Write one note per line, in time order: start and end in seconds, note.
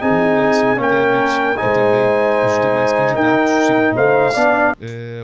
0.00 0.77 C4
0.00 0.76 D#4
0.00 0.80 G#4
0.00 0.80 G#5
0.76 1.56 A#3
0.76 1.55 C#4
0.76 1.60 A#4
0.76 1.57 G5
1.57 3.15 G#3
1.57 4.33 D#4
1.57 3.14 C5
1.57 3.15 G#5
3.14 3.94 D#4
3.14 3.93 A#4
3.14 3.94 G5
3.94 4.35 A3
3.94 4.33 C5
3.94 4.74 F5
4.33 4.74 B3
4.33 4.74 D4
4.33 4.73 D5